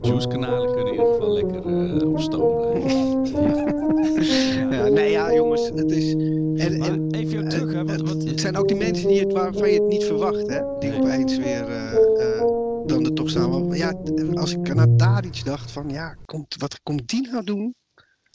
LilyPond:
\new Staff \with { instrumentName = "tuba" } { \time 4/4 \tempo 4 = 126 b,4 b4 ais8 gis8 fis8 f8 | dis8 dis'8 ais4 c'4 d'4 | dis'4 c'4 gis4 ais4 | dis1~ |
dis2 g8 f8 g4 | gis2 cis'4 c'4 | cis'4 a4 ais4 dis4 | f4 fis8 dis8 f4 ais,4 | }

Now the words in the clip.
Juice kanalen kunnen in ieder geval lekker eh, op stoom blijven. Ja. ja. ja, nee, ja, jongens, het is... En, Maar en, even jou terug, hè? Want, het, want, het zijn ook die mensen die het, waarvan je het niet verwacht, hè? Die Nee. opeens weer eh, eh, dan er toch staan. Want Ja, als ik naar Tadic dacht van, ja, komt, wat komt die nou doen?